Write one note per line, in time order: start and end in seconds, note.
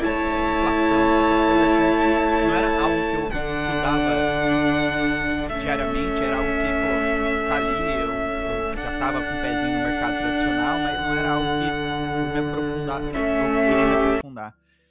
0.00 3.31 A3
0.00 3.27 E4
0.00 3.30 C#5
0.00 3.30 A5
3.30 5.48 D3
3.30 5.51 D4
3.30 13.65 A4
3.30 5.48 F#5
5.48 8.74 A3
5.48 8.76 C#4
5.48 8.76 E5
8.74 10.92 D4
8.74 13.12 D4
8.74 13.12 F#5
10.96 13.14 D3
13.12 14.21 A3
13.12 14.21 C#4
13.12 14.21 E5
13.65 14.19 G4